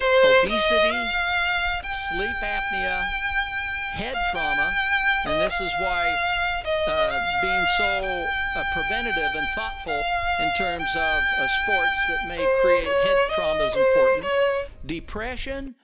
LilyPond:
\new Staff \with { instrumentName = "violin" } { \time 4/4 \tempo 4 = 131 c''4 dis''4 f''2 | g''1~ | g''4 f''8 g''2 dis''8 | f''2~ f''8 dis''4 f''8~ |
f''4. g''2~ g''8~ | g''4. f''2 g''8~ | g''2. c''4 | cis''4 dis''4 c''4 cis''4 | }